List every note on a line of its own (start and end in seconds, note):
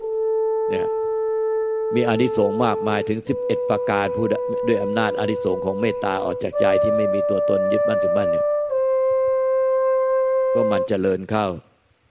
0.00 3.25 A4
3.25 6.52 B4
6.52 8.70 D5
8.70 10.88 C5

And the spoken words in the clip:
เนี่ยมีอานิสงส์มากมายถึงสิบเอ็ดประการผู้ด้วยอำนาจอานิสงส์ของเมตตาออกจากใจที่ไม่มีตัวตนยึดมั่นถือมั่นเนี่ยก็มันเจริญเข้า